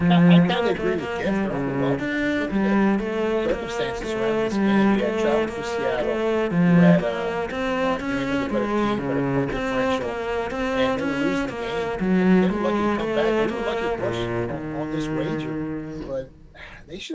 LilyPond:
\new Staff \with { instrumentName = "cello" } { \time 4/4 \tempo 4 = 120 f4 ais8 a8 ais8 g8 cis4 | d'4 g4 a4 ais4 | a4 g4 a4 ais4 | a4 f4 ais4 c'4 |
cis'4 gis4 cis4 c'4 | ais4 c'4 cis'4 ais4 | fis4 gis4 a4 ais4 | ais,4 dis2. | }